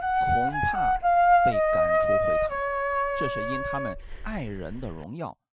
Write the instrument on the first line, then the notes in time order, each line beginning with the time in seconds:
flute
0.00 F#5
0.51 G#5
0.73 F#5
1.02 F5
1.51 D#5
2.48 C#5